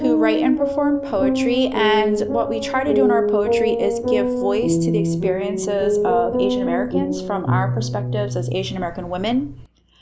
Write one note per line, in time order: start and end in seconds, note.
0.00 0.56 D#4
0.56 1.14 C#4
1.19 1.73 C4
1.73 2.28 G#3
2.28 2.86 C#4
2.86 3.44 G#3
3.45 4.03 A#3
4.03 4.61 B3
4.62 5.19 E3
5.19 5.77 F#3
5.79 6.06 G#3
6.06 6.31 A#3
6.31 6.89 B3
6.92 7.46 F#3
7.46 8.61 B2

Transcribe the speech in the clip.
who write and perform poetry. And what we try to do in our poetry is give voice to the experiences of Asian Americans from our perspectives as Asian American women.